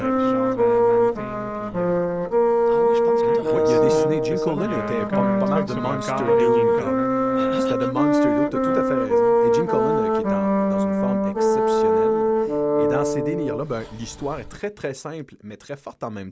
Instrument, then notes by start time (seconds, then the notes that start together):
bassoon
0.00 C4
0.56 A#3
1.14 G#3
1.73 F3
2.30 A#3
3.42 D#3
4.54 G#3
5.09 G3
5.67 G#3
6.25 A#3
6.82 C4
7.94 D4
8.52 C4
9.08 A#3
9.65 A3
10.23 G3
11.34 A3
12.46 D3